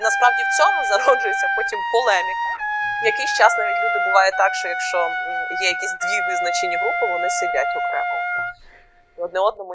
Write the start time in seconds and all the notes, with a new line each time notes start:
0.00 G5
1.71 A#5
2.58 G#5
3.41 F5
4.31 F#5
6.00 F5